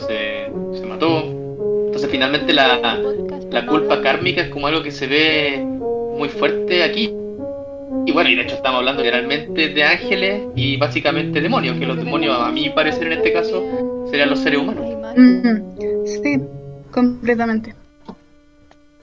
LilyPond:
\new Staff \with { instrumentName = "tuba" } { \time 4/4 \tempo 4 = 114 cis'4 fis4 cis4 gis4 | cis'8 c'8 ais8 gis8 fis4 gis4 | cis2 cis'8 c'8 ais4 | gis2 cis'4 c'4 |
cis'4 ais4 fis4 b4 | b,4 e2 e'8 dis'8 | cis'8 b8 a4 b4 c'4 | cis'4 fis4 gis4 cis4 | }